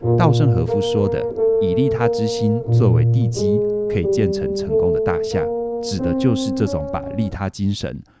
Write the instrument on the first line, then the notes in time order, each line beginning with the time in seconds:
tuba
0.02 A#2
0.67 A#3
1.36 A3
1.98 A#3
2.66 A#2
3.35 G#3
4.02 G3
4.68 A3
5.31 A#3
5.98 C4
6.64 C#4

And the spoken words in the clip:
稻盛和夫说的“以利他之心作为地基，可以建成成功的大厦”，指的就是这种把利他精神。